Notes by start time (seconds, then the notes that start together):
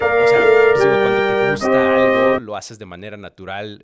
0.00 A#3 A#4 D5 F5
0.41 A3
0.76 G3 G5
1.60 C4 G4 C5 D#5